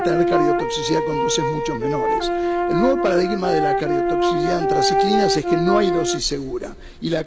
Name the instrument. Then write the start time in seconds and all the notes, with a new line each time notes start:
flute
0.00 F4
0.58 A#4
1.80 A4
2.19 F4
3.40 G4
3.83 F4
4.60 G4
5.42 F4